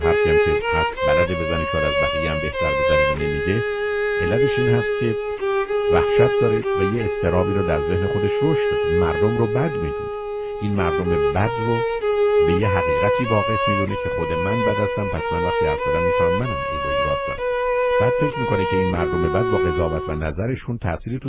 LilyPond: \new Staff \with { instrumentName = "violin" } { \time 4/4 \tempo 4 = 95 gis'4 ais'8 c''8 cis''2 | c''4 gis'2.~ | gis'8 g'8 gis'4. g'8 gis'4~ | gis'1~ |
gis'4 g'8 gis'8 ais'4 gis'4 | b'4 cis''4 b'2 | ais'4 b'4 cis''4. b'8~ | b'4 ais'4 fis'2 | }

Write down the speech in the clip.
حرفی هم که هست بلده بزنه شاید از بقیه هم بهتر بزنه و نمیگه علتش این هست که وحشت داره و یه استرابی رو در ذهن خودش رشد داده. مردم رو بد می‌دونه. این مردم بد رو به یه حقیقتی واقف می‌دونه که خود من بد هستم پس من وقتی حرف زدم می‌فهمم منم عیب و ایراد دارم. بعد فکر می‌کنه که این مردم بد با قضاوت و نظرشون تأثیری تو